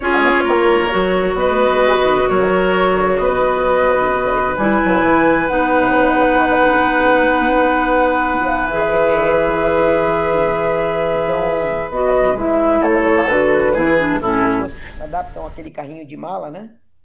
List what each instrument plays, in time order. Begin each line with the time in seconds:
0.00 bassoon C#4, clarinet F4, oboe G#4, flute C#5
0.43 bassoon A#3, oboe A#4
0.90 bassoon F#3, clarinet F#4
1.34 bassoon B3, oboe B4, flute D#5
2.29 bassoon F#3, oboe A#4, flute C#5
3.17 bassoon B3, oboe B4, flute D#5
4.57 bassoon G3, clarinet E4, flute G#5
4.84 bassoon F#3
5.02 bassoon E3
5.47 bassoon B3, clarinet D#4, flute F#5
8.70 bassoon E3, clarinet G#4, flute E5
11.89 bassoon B3, clarinet F#4, flute D#5
12.34 bassoon G#3, clarinet E4, flute E5
12.80 bassoon A3, oboe A4, flute C#5
13.27 bassoon D3, clarinet F#4, flute B4
13.73 bassoon E3, clarinet E4, oboe G#4
13.98 clarinet D4
14.20 bassoon A2, clarinet C#4, oboe E4, flute A4